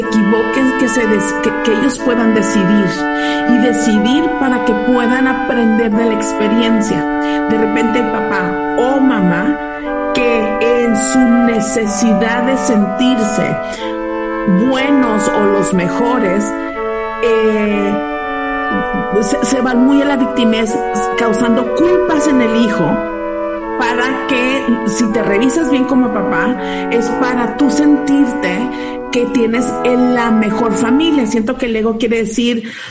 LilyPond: <<
  \new Staff \with { instrumentName = "flute" } { \time 4/4 \tempo 4 = 61 cis''4 d''4 e''4 fis''4~ | fis''4 g''4 e''4 fis''4~ | fis''2 d''4 e''4 | d''4 e''4 c''4 d''4 |
e''2 fis''2 | e''4 fis''8 e''8 d''4 e''8 d''8 | cis''2 b'4 a'4 | b'2 gis'4 a'4 | }
  \new Staff \with { instrumentName = "oboe" } { \time 4/4 a'4. gis'8 a'2 | b'2 a'2~ | a'2 g'2~ | g'8 a'8 b'4 a'4 gis'4 |
a'4 cis''4 d''2 | ais'8 b'8 cis''4 b'2 | a'4. g'8 fis'2~ | fis'2 e'2 | }
  \new Staff \with { instrumentName = "clarinet" } { \time 4/4 e'4 d'4 e'4 d'4~ | d'2 e'4 d'4~ | d'2. c'4 | b2 e'4 d'4 |
cis'8 e'8 a'2~ a'8 g'8~ | g'4 fis'2 e'4~ | e'2~ e'8 d'8 cis'4 | d'4. cis'8 b4 cis'4 | }
  \new Staff \with { instrumentName = "bassoon" } { \time 4/4 a4 b4 cis'4 d'4 | b2 cis'4 d'4 | d4 d'4 b4 c'4 | g4 gis4 a4 b4 |
cis'4 a4 d'8 cis'8 b4 | cis'8 b8 ais4 b8 a8 gis4 | a8 gis8 a8 ais8 b4 fis8 e8 | d8 cis8 b,4 e4 a,4 | }
>>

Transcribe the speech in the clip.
equivoquen, que, se que, ellos puedan decidir y decidir para que puedan aprender de la experiencia. De repente hay papá o mamá que en su necesidad de sentirse buenos o los mejores, eh, se, van muy a la victimez causando culpas en el hijo para que si te revisas bien como papá, es para tú sentirte que tienes la mejor familia. Siento que el ego quiere decir,